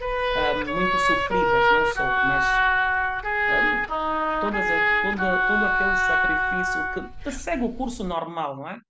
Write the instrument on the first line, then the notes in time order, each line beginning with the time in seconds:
oboe
0.00 B4
0.66 C#5
1.29 A#4
1.95 F#4
3.23 G#4
3.88 D#4
4.52 G#4
5.17 F#4